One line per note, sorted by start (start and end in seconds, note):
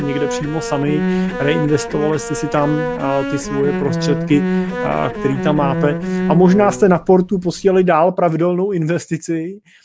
0.00 0.43 B3
0.44 0.86 A#3
0.86 1.29 F#3
1.31 1.69 B3
1.69 1.90 A#3
1.92 2.13 G#3
2.14 2.57 A#3
2.58 3.00 B3
3.00 3.43 C#4
3.43 3.63 G#3
3.63 3.85 F#3
3.85 4.28 E3
4.31 4.70 F#3
4.70 4.91 B3
4.93 5.14 A#3
5.14 5.35 G#3
5.35 5.56 F#3
5.59 6.00 E3
6.00 6.43 F#3
6.43 6.86 B2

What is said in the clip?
někde přímo sami, reinvestovali jste si tam ty svoje prostředky, které tam máte a možná jste na portu posílali dál pravidelnou investici,